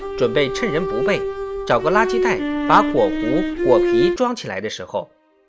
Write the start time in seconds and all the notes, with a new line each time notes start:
0.00 G4
1.78 F#4
2.38 D4
2.96 D#4
3.57 F4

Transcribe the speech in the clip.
准备趁人不备找个垃圾袋把果核、果皮装起来的时候，